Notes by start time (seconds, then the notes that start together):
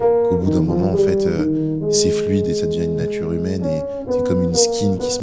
0.00 A#3
0.43 D#3
0.68 F3
0.92 G3
1.35 D#3
1.80 G#3
3.61 C#4
4.07 B3
4.53 A#3
4.99 B3